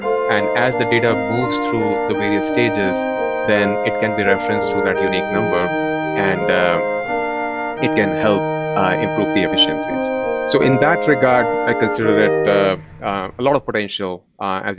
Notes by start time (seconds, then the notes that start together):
0.00 A3 F4 C5 F5
0.36 D#4
0.69 A#3 D4 A#4
1.03 C4 D#4
1.40 D4 F4
1.78 A#3 D4
2.12 D#4 G5
2.48 D4
2.81 C4 C5
3.17 A#3
3.50 G#3 F5
4.21 A#3 D4 A#4
4.61 G#3
4.91 G3 D#4 G5
5.26 G#4
5.32 F3
5.66 D#3 A#4
6.02 G4
6.34 G#3 C5 F5
7.05 A#3 D4 A#4
7.75 D#3 D#4 G5
9.17 D#4
9.48 D4
9.88 C4 C5
10.23 A#3
10.57 G#3 F5
11.28 A#3 D4 A#4
11.66 G#4
12.00 D#3 A#3 G4 D#5